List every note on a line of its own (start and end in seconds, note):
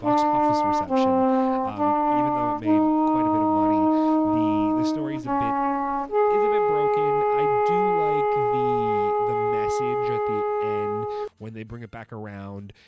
0.00 0.85 D4
0.85 1.72 C4
1.73 2.60 D4
2.60 5.20 D#4
5.20 6.07 C#4
6.08 11.28 G#4